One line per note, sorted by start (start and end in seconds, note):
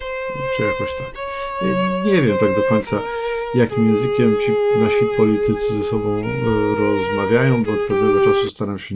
0.00 1.12 C5
1.14 2.26 C#5
2.26 2.83 C5
2.85 3.68 A#4
3.68 6.22 G#4
6.22 7.64 A#4
7.64 7.90 G#4
7.90 8.46 G4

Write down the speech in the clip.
czy jakoś tak. Nie wiem tak do końca, jakim językiem ci nasi politycy ze sobą e, rozmawiają, bo od pewnego czasu staram się